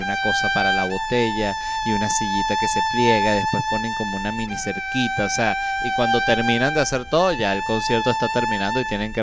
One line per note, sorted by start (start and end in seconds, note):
0.00 0.90 G5
0.90 4.48 A5
4.48 7.17 G5
7.18 9.19 A5